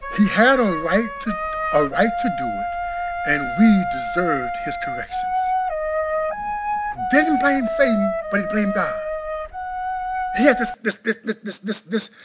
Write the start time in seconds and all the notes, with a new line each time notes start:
0.01 C#5
1.25 D#5
1.90 F5
5.08 F#5
5.69 D#5
6.30 G#5
6.96 F#5
7.59 E5
8.21 D#5
9.51 F#5